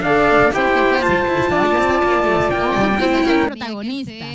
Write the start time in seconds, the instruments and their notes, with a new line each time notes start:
0.00 cello D4, viola A4, flute D5, trumpet F5
0.52 cello E4, viola G4, flute C5, trumpet G5
0.99 viola F4, cello F4, trumpet A5
1.27 cello E4
1.50 cello D4, flute D5
1.77 cello C4
2.02 cello A#3
2.24 cello A3
2.50 cello A#3, trumpet G5
2.74 cello G3
2.99 cello C4, viola E4, flute C5
3.24 cello C#4, flute A#4